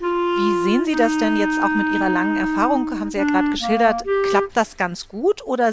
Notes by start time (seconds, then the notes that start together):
0.00 F4
0.88 D#4
3.14 D4
3.58 A#3
4.04 G4